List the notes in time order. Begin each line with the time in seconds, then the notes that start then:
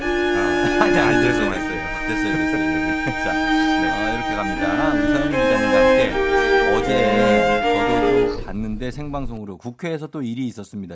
0.00 D4 F4 A#4 G#5
1.53 D#4 G5
4.58 D4
5.31 C4 C5 G#5
6.10 A#3 G4 G5
6.82 G#3 C5 F5
7.61 A#3 D4 A#4
7.99 G#4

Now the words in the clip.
아, 아니, 됐어요, 죄송할게요. 됐어요, 됐어요. 됐어요. 예, 예. 자, 네. 어, 이렇게 갑니다. 우리 서영민 기자님과 함께 어제 저도 이거 봤는데 생방송으로 국회에서 또 일이 있었습니다.